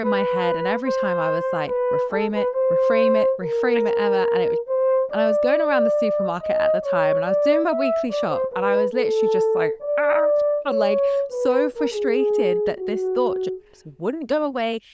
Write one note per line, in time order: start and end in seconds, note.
0.02 0.83 B4
0.83 1.67 C5
1.67 2.10 B4
2.11 2.32 A4
2.33 2.53 B4
2.53 3.38 C5
3.40 4.66 A#4
4.66 5.09 C5
5.09 6.37 D5
6.40 6.82 D#5
6.82 7.24 C#5
7.24 7.65 D5
7.65 8.07 E5
8.09 8.29 D5
8.29 8.50 C5
8.51 8.92 B4
8.92 9.77 A4
9.79 10.64 D5
10.64 11.28 C#5
11.30 11.72 B4
11.75 11.91 A#4
11.91 12.76 G#4
12.76 13.61 F#4